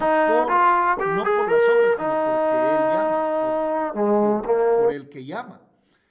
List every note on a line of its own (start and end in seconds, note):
0.00 0.47 D#4
0.48 0.97 F4
0.99 1.24 G4
1.24 1.48 G#4
1.48 1.97 A#4
1.97 3.94 D#4
3.94 4.43 G#3
4.45 4.92 A#3